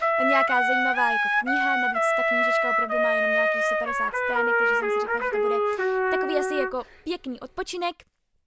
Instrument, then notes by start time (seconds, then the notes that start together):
trumpet
0.00 E5
0.48 F#5
0.94 G#5
1.46 F#5
1.94 E5
2.88 D#5
3.85 C#5
4.12 B4
4.34 A#4
4.82 G#4
5.07 A#4
5.20 B4
5.32 G#4
5.78 F#4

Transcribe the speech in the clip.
nějaká zajímavá jako kniha, navíc ta knížečka opravdu má jenom nějakých 150 stránek, takže jsem si řekla, že to bude takový asi jako pěkný odpočinek.